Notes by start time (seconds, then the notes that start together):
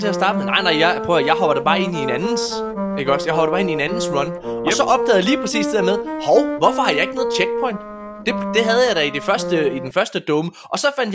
0.01 F3
0.27 G3
0.56 A3
1.10 A#3
1.64 G3
1.92 A3
2.21 A#3
2.49 A3
2.74 G3
3.04 F3
3.26 D#3
3.85 F3
4.41 A#2
4.93 A#3
5.24 C4
5.51 D4
5.76 A#3
6.04 D#4
6.33 D4
6.61 C4
7.15 A#3
7.69 G#3
8.27 G3
8.80 G#3
9.35 F3